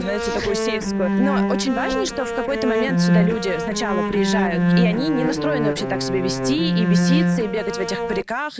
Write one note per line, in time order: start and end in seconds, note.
0.00 0.40 A#3
0.40 0.81 A3
0.83 1.66 G3
1.66 2.07 C4
2.08 2.49 A#3
2.49 2.88 A3
2.88 3.29 F3
3.32 3.72 A#3
3.72 4.13 G#3
4.14 4.51 G3
4.51 4.92 F3
4.95 5.35 D#3
5.35 5.76 D3
5.79 6.57 C3
6.57 7.39 F3
7.41 8.22 A#3